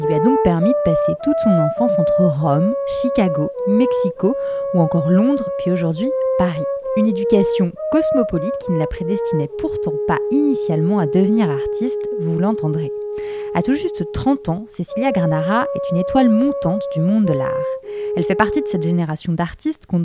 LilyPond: \new Staff \with { instrumentName = "horn" } { \time 4/4 \tempo 4 = 101 a'4 d''4 e''4 d''4 | cis''2 b'4 cis''4~ | cis''2 c''4 cis''8 c''8 | ais'4 dis''4 cis''8 b'8 ais'4 |
gis'1~ | gis'1~ | gis'4 cis''2.~ | cis''4 c''4 gis'2 | }